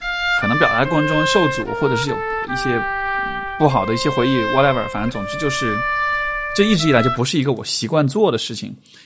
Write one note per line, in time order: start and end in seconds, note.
0.00 0.41 F5
0.41 0.82 D5
0.83 1.65 C5
1.66 2.07 A#4
2.07 2.47 A4
2.47 3.68 G4
3.68 5.12 C5
5.13 6.78 D5
6.78 7.18 E5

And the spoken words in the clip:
可能表达过程中受阻，或者是有一些 不好的一些回忆，whatever，反正总之就是，这一直以来就不是一个我习惯做的事情。